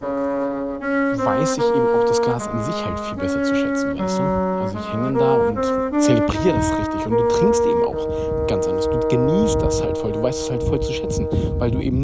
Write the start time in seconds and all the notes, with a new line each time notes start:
0.01 C#3
0.80 C#4
1.17 C4
1.57 A#3
2.38 G#3
3.16 C#4
3.98 F#3
4.73 G#3
5.13 A#3
5.54 C4
5.91 D4
6.32 D#4
7.09 A#3
7.91 D#3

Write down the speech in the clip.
weiß ich eben auch das Glas an sich halt viel besser zu schätzen, weißt du? Also ich hänge da und zelebriere das richtig und du trinkst eben auch ganz anders. Du genießt das halt voll, du weißt es halt voll zu schätzen, weil du eben